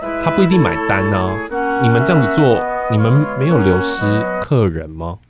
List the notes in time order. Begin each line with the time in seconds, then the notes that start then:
0.00 G#3 E4 B4 E5
0.49 A3 A4 C#5
1.26 G#4
1.48 A#3 C#4 F#4 F#5
1.98 E5
2.47 B3 D#5
2.96 G#3 F4 C#5
3.48 A#3 C#4 F#4
3.96 F#3 B3 D#5